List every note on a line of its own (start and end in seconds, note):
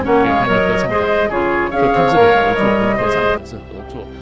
0.00 0.26 A#3
0.00 0.42 C#4
0.00 0.88 C#5
0.00 0.24 F#5
0.24 0.47 G#3
0.24 0.45 F5
0.44 0.88 F#3
0.44 0.86 A#4
0.44 1.31 D#5
0.88 1.29 G#3
0.88 1.30 G#4
0.88 1.28 C5
1.28 1.71 C#3
1.28 1.71 F4
1.28 1.70 G#4
1.28 1.71 C#5
1.70 1.93 C#4
1.70 2.13 G#4
1.70 2.96 C#5
1.70 2.54 F5
1.94 2.15 C4
2.13 2.33 A#3
2.13 2.97 A#4
2.33 2.54 G#3
2.54 2.99 G3
2.54 3.38 D#5
2.97 3.38 G#3
2.97 3.38 G#4
2.97 3.38 C5